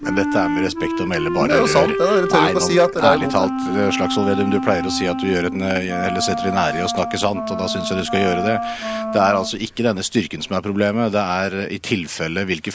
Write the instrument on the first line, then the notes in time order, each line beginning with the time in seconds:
clarinet
0.00 D4
0.72 E4
1.11 F4
1.47 G4
2.96 C4
5.85 A#3
7.31 A3
8.03 A#3
8.78 A3